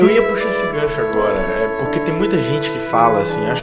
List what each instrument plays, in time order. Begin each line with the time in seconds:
0.00 tuba G#3, trombone E4, horn B4, trumpet E5
0.38 trumpet D5
0.72 tuba A3, horn A4, trumpet C#5
1.11 tuba B3
1.46 tuba C#4
1.83 tuba D4
2.16 tuba E4, trumpet B4
2.88 tuba E3, horn G#4
3.27 trombone D4